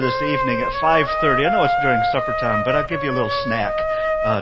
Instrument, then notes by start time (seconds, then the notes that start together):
flute
0.00 C5
0.72 C#5
1.06 D#5
1.43 F5
2.14 D#5
2.89 C#5
3.62 D#5